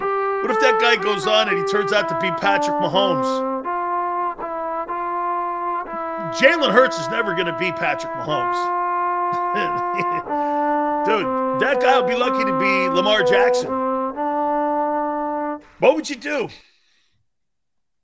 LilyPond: \new Staff \with { instrumentName = "trombone" } { \time 4/4 \tempo 4 = 123 g'4 a'4 g'8 fis'8 g'4 | e'4 d'4 c'4. f'8~ | f'4 e'4 f'2 | e'1~ |
e'4 f'2.~ | f'4 d'2 c'4 | b4 c'2 b4 | c'4 d'2. | }